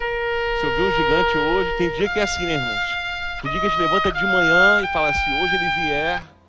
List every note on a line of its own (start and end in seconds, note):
0.00 2.04 A#4
2.04 3.42 F5
3.45 4.13 D#5
4.14 4.82 F5
4.82 6.20 G5